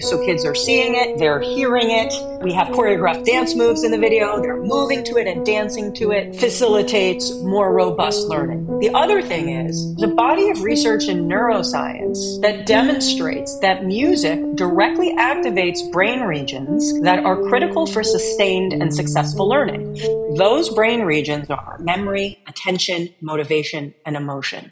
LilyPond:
\new Staff \with { instrumentName = "tuba" } { \time 4/4 \tempo 4 = 90 b4 ais4 b4 cis'4 | b4 e'8 dis'8 cis'8 b8 ais4 | b4 fis4 b4. a8 | gis8 e8 b4 e4 e'4 |
d'4 b4 g4 c'4 | cis'4 d'4 e'4 f'4 | cis'4 d'4 g4 a4 | d4 gis4 a2 | }